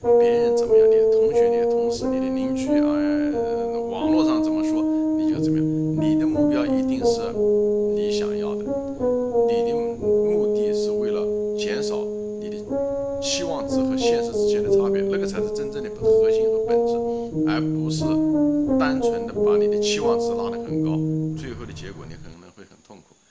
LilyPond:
\new Staff \with { instrumentName = "tuba" } { \time 4/4 \tempo 4 = 90 ais4 a4 ais4 c'4 | d'4 ais4 dis'2 | dis4 dis'8 d'8 c'8 ais8 gis4~ | gis4 cis'8 b8 ais4 gis4~ |
gis2. cis'4~ | cis'8 c'8 ais8 gis8 g4 gis4 | a4 ais4 dis4 dis'8 d'8 | c'8 ais8 gis4 ais4 dis4 | }